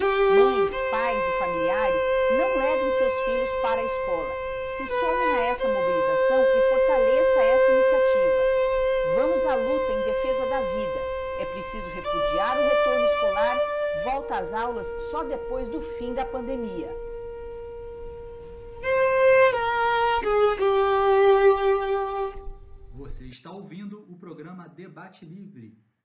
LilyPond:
\new Staff \with { instrumentName = "violin" } { \time 4/4 \tempo 4 = 86 g'4 c''2.~ | c''2. b'4 | c''1~ | c''1~ |
c''4~ c''16 d''2~ d''8.~ | d''16 ais'2.~ ais'8.~ | ais'2. c''4 | ais'4 gis'8 g'2~ g'8 | }